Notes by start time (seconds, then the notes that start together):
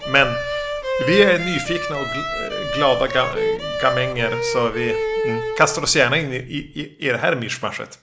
0.00 D5
0.82 C5
1.37 F5
1.65 D5
1.94 E5
2.49 D5
3.07 C#5
3.34 A4
3.59 D5
4.16 A#4
4.72 A4